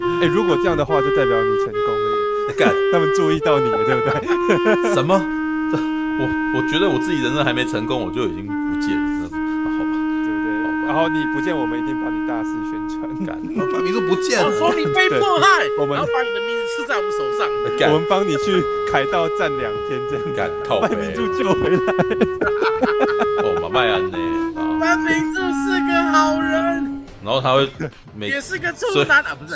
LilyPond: \new Staff \with { instrumentName = "clarinet" } { \time 4/4 \tempo 4 = 71 f'4 g'4 gis'4 g'4 | a'4 f'4 dis'2~ | dis'2 d'4 dis'4~ | dis'1 |
fis'4 gis'2 ais'4 | gis'1~ | gis'4 fis'4. gis'16 a'16 gis'4 | fis'8 e'8 dis'4 cis'2 | }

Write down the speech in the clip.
哎、欸，如果这样的话，就代表你成功了耶，干， 他们注意到你了，对不对？什么？这我我觉得我自己人生还没成功，我就已经不见了，真的，好吧？对不对？好吧然后你不见，我们一定帮你大肆宣传，把名字不见了，说你被迫害，我们要把你的名字刺在我们手上，我们帮你去凯道站两天，这样干，把名著救回来。哦，马麦安呢？啊，班明柱是个好人。然后他会每也是个处男啊，不是？